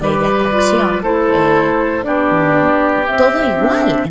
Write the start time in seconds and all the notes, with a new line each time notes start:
0.00 G3 G4 B4 D5
0.51 F4
1.01 A3 E4 A4 C5
2.02 B3 D4 G4 D5
3.06 C4 E5
3.56 D4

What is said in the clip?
ley de atracción, eh, Mm, todo igual, en